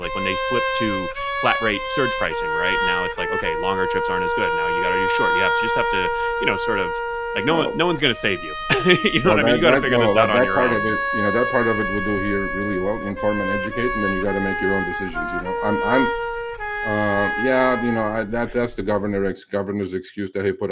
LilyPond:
\new Staff \with { instrumentName = "oboe" } { \time 4/4 \tempo 4 = 105 c''2 cis''4 c''4 | ais'4. a'8 ais'2~ | ais'1~ | ais'2 dis''2~ |
dis''4 cis''2.~ | cis''2. c''4 | cis''4 gis'4. f'8 ais'4~ | ais'4 gis'2. | }